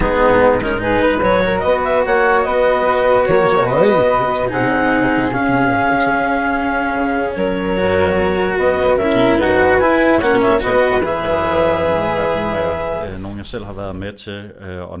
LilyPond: <<
  \new Staff \with { instrumentName = "clarinet" } { \time 4/4 \tempo 4 = 147 gis'4. ais'8 b'4 cis''4 | dis''8 e''8 fis''4 dis''2 | cis''4 dis''2 fis''4~ | fis''4 f''2.~ |
f''2 cis''2~ | cis''4 dis''4 e''4 fis''4 | gis''4 fis''8 e''8 dis''4 e''4~ | e''1 | }
  \new Staff \with { instrumentName = "flute" } { \time 4/4 dis'2 gis'8 b'4 ais'8 | b'4 cis''4 b'2 | cis''4 b'2 gis'4~ | gis'1~ |
gis'2 ais'2~ | ais'4 b'4 ais'4 b'4~ | b'4 cis''4 b'2~ | b'1 | }
  \new Staff \with { instrumentName = "cello" } { \time 4/4 b4. cis'8 dis'4 fis'4~ | fis'1~ | fis'2. dis'4~ | dis'4 cis'2.~ |
cis'2. fis'4~ | fis'2 e'4 fis'4 | e'4 cis'4 fis'4 gis'4~ | gis'1 | }
  \new Staff \with { instrumentName = "bassoon" } { \time 4/4 gis2. fis4 | b4 ais4 b2 | ais4 b2 c'4~ | c'4 cis'2.~ |
cis'4 cis4 fis2~ | fis4 b4 cis'4 dis'4 | e'4 ais4 b4 e4~ | e1 | }
>>